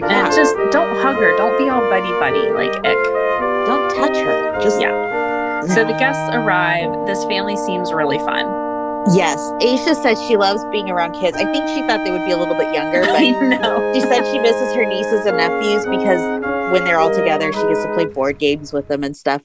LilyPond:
<<
  \new Staff \with { instrumentName = "trumpet" } { \time 4/4 \tempo 4 = 106 ais'8 c''8 dis''2 d''4~ | d''8 dis''8 f''8 dis''8 d''4 dis''4 | f''2 g''2 | f''1~ |
f''1 | g''2. ais''4 | gis''2. f''4 | fis''4 f''4 dis''8. cis''16 b'4 | }
  \new Staff \with { instrumentName = "horn" } { \time 4/4 f'4 ais'4 c''4 ais'4~ | ais'4 c''4 g'2 | c''4 ais'2.~ | ais'1~ |
ais'1~ | ais'1 | c''2. gis'4~ | gis'2 ais'4 gis'4 | }
  \new Staff \with { instrumentName = "trombone" } { \time 4/4 d'4 g'4 f'2 | g'4 f'2 dis'4~ | dis'4 d'4 dis'2 | d'1~ |
d'1 | dis'1~ | dis'2. cis'4 | dis'4 cis'4 ais4 dis'4 | }
  \new Staff \with { instrumentName = "tuba" } { \time 4/4 ais8 a8 g4 a4 ais4 | a8 g8 a4 b4 c'8 ais8 | gis4 ais4 dis2 | ais1~ |
ais1 | dis'2. g4 | gis2. ais4 | c'4 cis'4 g4 gis4 | }
>>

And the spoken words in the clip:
Yeah. And just don't hug her. Don't be all buddy buddy like ick. don't touch her. Just, Yeah. So the guests arrive. This family seems really fun. yes. Aesha said she loves being around kids. I think she thought they would be a little bit younger, but know. she said she misses her nieces and nephews because when they're all together, she gets to play board games with them and stuff.